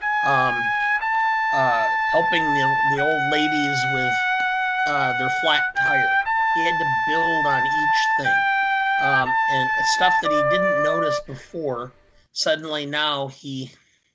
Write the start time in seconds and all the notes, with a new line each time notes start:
0.00 G#5
1.00 A5
2.97 F#5
5.75 G5
6.25 A5
8.24 G5
9.25 A5
10.24 D5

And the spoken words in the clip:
um, uh, helping the the old ladies with uh, their flat tire. He had to build on each thing um, and stuff that he didn't notice before. Suddenly now he